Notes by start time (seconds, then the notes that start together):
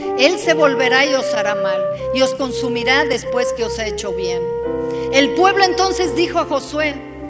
0.00 G4
0.30 G#4
0.42 A#4
1.02 C5
1.19 D5
1.99 C5
2.40 A#4
3.22 C5
3.58 A#4
3.81 G#4
3.99 A#4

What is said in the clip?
Él se volverá y os hará mal, y os consumirá después que os ha hecho bien. El pueblo entonces dijo a Josué,